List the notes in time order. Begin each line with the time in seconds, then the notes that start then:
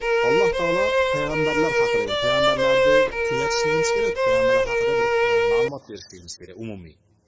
0.00 A#4
0.52 C5
1.29 A#4
2.07 D5
2.57 C5
3.11 A#4
4.15 C5
4.65 A#4